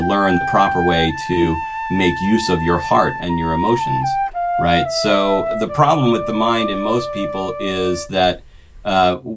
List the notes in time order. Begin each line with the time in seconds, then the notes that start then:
0.00 G5
1.07 A5
3.27 A#5
3.79 A5
4.02 G5
4.33 F5
4.85 E5
5.68 D5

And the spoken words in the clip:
learn the proper way to make use of your heart and your emotions. Right. So the problem with the mind in most people is that uh,